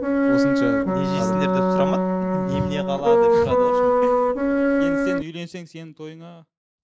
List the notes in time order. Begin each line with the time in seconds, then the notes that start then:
0.00 C#4
0.85 F#3
3.03 A#3
3.47 B3
4.34 C#4